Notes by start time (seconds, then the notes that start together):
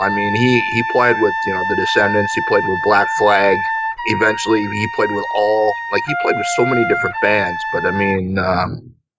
0.00 A5
3.97 A#5
6.07 F5
7.13 A5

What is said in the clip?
I mean, he he played with you know the Descendents. He played with Black Flag. Eventually, he played with all like he played with so many different bands. But I mean, um,